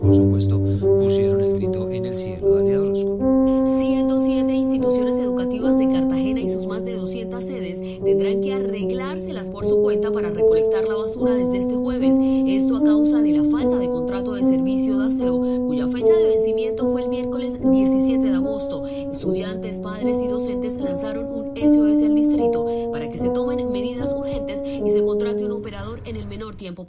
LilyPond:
\new Staff \with { instrumentName = "tuba" } { \time 4/4 \tempo 4 = 75 g,4 g4 fis4 g4 | c'2 b4 c'4 | fis2 g4 fis4 | gis4 a4 b4 c'4 |
d'4 b4 c'4 b4 | a4 b4 c'4 cis'4 | fis4 b4 cis'4 d'4 | ais4 b4 cis'4 gis4 | }